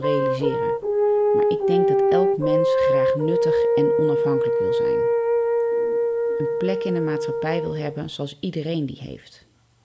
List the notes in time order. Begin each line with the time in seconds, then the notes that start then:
0.00 C5
0.41 A#4
0.82 G#4
1.59 G4
2.40 C5
3.19 A#4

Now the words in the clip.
realiseren. Maar ik denk dat elk mens graag nuttig en onafhankelijk wil zijn. Een plek in de maatschappij wil hebben zoals iedereen die heeft.